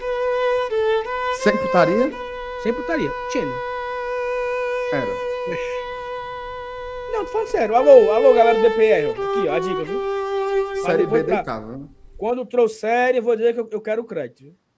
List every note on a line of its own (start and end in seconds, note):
0.00 0.70 B4
0.70 1.04 A4
1.04 1.39 B4
1.39 2.09 C5
2.11 7.75 B4
7.75 9.15 A4
9.15 9.48 G4
9.48 9.83 F#4
9.86 11.27 G4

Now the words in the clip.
Sem putaria? Sempre estaria. Channel. Era. Não, tô falando sério. Alô, alô, galera do DPR. Aqui, ó, a dica, viu? Série B deitava. né? Quando trouxerem, eu vou dizer que eu, eu quero o crédito.